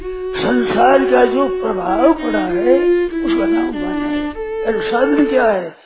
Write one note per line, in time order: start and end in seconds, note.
0.00 1.86 F#4
1.86 2.17 E4
2.17 2.47 D#4
2.47 3.09 F4
3.11 3.72 E4
3.72 4.34 D4
4.34 5.54 A4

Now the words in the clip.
संसार का जो प्रभाव पड़ा है, उसका नाम मन है। साधन क्या है?